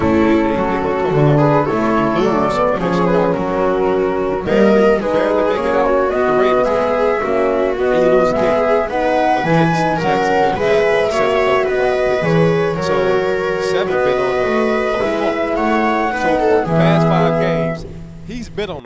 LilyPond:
<<
  \new Staff \with { instrumentName = "flute" } { \time 4/4 \tempo 4 = 108 a'2~ a'8 b'8 cis''4 | d''4 cis''8 b'8 ais'2 | dis''4 b'4 cis''4 dis''4 | e''2 dis''4 e''4 |
fis''4 gis''4 fis''4 e''4~ | e''4 dis''4 cis''2~ | cis''4 dis''2 e''4 | fis''2 e''2 | }
  \new Staff \with { instrumentName = "viola" } { \time 4/4 e'4 fis'4. gis'8 a'4~ | a'4 gis'4 fis'2 | ais'4 gis'4. fis'4. | gis'4 fis'2 gis'4 |
b'2 ais'4 b'4 | cis''4 b'2 ais'4~ | ais'4 b'2. | cis''4 b'8 a'8 gis'2 | }
  \new Staff \with { instrumentName = "horn" } { \time 4/4 cis'2 d'4 e'4 | a8 b8 cis'2. | ais4 dis'4 cis'4 b4~ | b4 cis'4 b2 |
dis'4 e'8 dis'8 cis'4 gis'4 | fis'2 gis'4 fis'4~ | fis'2. e'4~ | e'4 dis'4 b2 | }
  \new Staff \with { instrumentName = "double bass" } { \time 4/4 a4 fis4 d4 a4 | fis4 f4 fis2 | g4 gis4 ais4 b4 | gis4 ais4 b4 gis4 |
b4 e4 fis4 gis4 | ais4 b4 e4 fis4~ | fis4 b4 a4 gis4 | a4 b4 e2 | }
>>